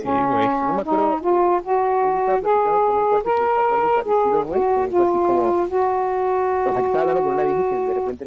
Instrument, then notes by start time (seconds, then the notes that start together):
saxophone
0.00 C#4
0.83 D#4
1.20 F4
1.62 F#4
2.41 G#4
3.23 A#4
4.03 G#4
4.48 F#4
4.88 F4
5.68 F#4